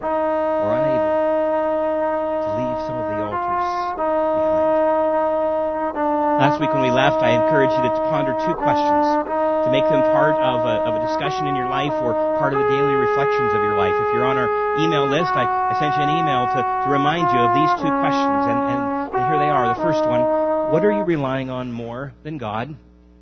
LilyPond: \new Staff \with { instrumentName = "trombone" } { \time 4/4 \tempo 4 = 91 dis'1~ | dis'4 f'4 dis'2~ | dis'4 d'4 dis'2~ | dis'4 d'4 dis'2~ |
dis'4 fis'4 dis'4 gis'4~ | gis'2. fis'4~ | fis'2 f'4 cis'4~ | cis'4 fis'4 dis'2 | }